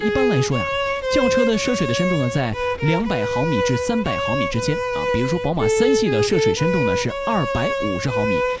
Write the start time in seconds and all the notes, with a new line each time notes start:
0.00 G#4
0.51 C#5
1.01 C5
1.51 C#5
2.52 B4
2.78 A#4
3.05 B4
4.04 C#5
4.52 B4
5.58 A4
6.05 G#4
6.31 A4
6.56 B4
7.08 C#5
8.07 B4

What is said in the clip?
一般来说呀，轿车的涉水的深度呢，在两百毫米至三百毫米之间啊。比如说，宝马三系的涉水深度呢是二百五十毫米，